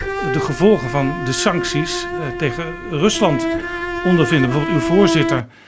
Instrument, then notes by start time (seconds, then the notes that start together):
cello
0.01 G4
0.45 F4
3.13 E4
3.60 F4
4.48 E4